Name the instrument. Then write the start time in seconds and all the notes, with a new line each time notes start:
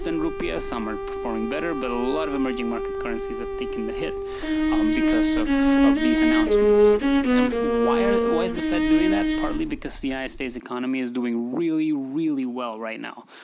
viola
0.00 G4
4.42 D#4
5.46 C#4
5.96 D#4
6.47 G#3
7.01 C#4
7.24 B3
7.51 A#3
8.55 D#4